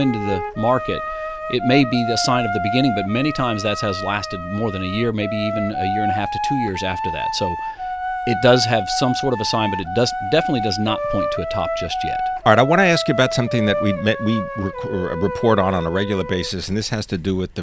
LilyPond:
\new Staff \with { instrumentName = "flute" } { \time 4/4 \tempo 4 = 116 gis'4 dis''2 f''8 dis''16 f''16~ | f''2 dis''2~ | dis''2 e''4 fis''4 | gis''4 a''2 fis''4~ |
fis''2 a''4 fis''4~ | fis''4 d''4 e''4 fis''4 | e''2 d''4 cis''4~ | cis''8 b'2.~ b'8 | }